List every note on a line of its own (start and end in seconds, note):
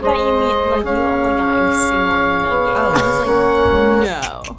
0.00 0.83 G#3
0.00 3.24 G#4
0.00 0.81 C5
0.00 0.84 D#5
0.83 2.45 C#4
0.83 4.06 C#5
0.83 3.27 F5
2.48 3.25 B3
3.24 4.06 A#3
3.24 4.05 C#4
3.24 4.06 F#5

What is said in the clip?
thought you meant like you only got a single nugget. Oh. I was like, no.